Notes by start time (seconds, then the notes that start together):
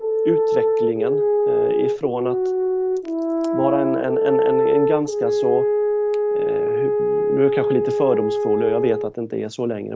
0.00 A4
0.95 G#4
2.02 F#4
3.03 E4
4.04 A4
5.04 G#4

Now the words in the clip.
utvecklingen eh, ifrån att vara en, en, en, en, en ganska så eh, nu är jag kanske lite fördomsfull och jag vet att det inte är så längre,